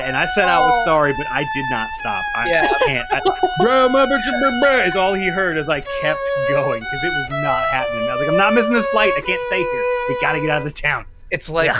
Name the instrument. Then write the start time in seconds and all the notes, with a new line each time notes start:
violin
0.00 F#5
1.02 A5
1.98 G#5
2.94 F#5
5.85 C#5
6.80 F#5
7.30 E5
7.78 D5
8.74 C#5
9.24 B4